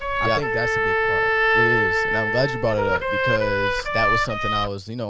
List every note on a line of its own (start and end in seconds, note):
0.00 0.41 C#5
0.41 2.76 A4
2.77 2.98 A#4
3.00 3.39 C5
3.39 3.82 B4
3.84 4.27 D5
4.28 4.68 D#5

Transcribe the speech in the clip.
I Yeah. think that's a big part. It is. And I'm glad you brought it up because that was something I was, you know,